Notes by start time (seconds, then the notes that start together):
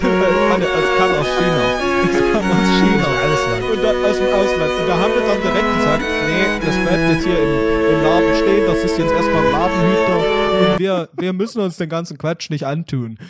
0.00 F#3 F#4 A#4 C#5
0.30 G#3
0.58 A#3 C#5 F#5
1.20 B3 D#5 G#5
1.79 C#4 F4 C#5
2.12 G#4
2.39 F#3 C#4 A#4 F#5
2.98 A#3 F#4 C#5
3.60 B3 B4 D#5
4.79 A3
5.39 G#3 B3 E5
5.99 A3 D#4 F#5
6.30 G#3
6.60 F#3 E4 G#5
6.89 E3
7.21 A3 A4 C#5
8.99 G#3 B4
9.59 A3 A4 C#5
10.18 F#4 D5
10.25 G#3
10.51 F#3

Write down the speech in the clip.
Äh, ich meine, es kam aus China. Es kam aus China. Aus dem Ausland. Und da, aus dem Ausland. Und da haben wir dann direkt gesagt, nee, das bleibt jetzt hier im, im Laden stehen, das ist jetzt erstmal ein Ladenhüter und wir, wir müssen uns den ganzen Quatsch nicht antun.